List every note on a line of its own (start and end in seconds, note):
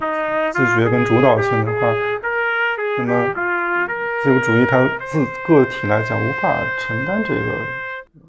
0.01 0.54 D#4
0.54 0.82 F4
0.84 1.37 G#4
1.37 1.64 G4
1.66 2.21 G#4
2.22 2.77 A#4
2.77 3.05 G#4
3.07 3.34 G4
3.35 3.88 F4
3.88 4.99 A#4
4.99 8.05 C5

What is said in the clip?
自觉跟主导性的话，那么自由主义它自个体来讲无法承担这个，